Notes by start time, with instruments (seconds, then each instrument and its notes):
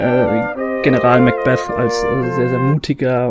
0.00 tuba B3, trombone D4, horn D5, trumpet G5
0.27 trumpet F5
0.54 tuba C4, trombone G4, horn C5, trumpet D#5
0.82 tuba A#3
1.10 tuba A3, trombone F4, trumpet F5
1.37 trumpet D#5
1.67 tuba A#3, horn A#4, trumpet D5
2.19 tuba F3, horn A4, trumpet C5
2.48 horn G4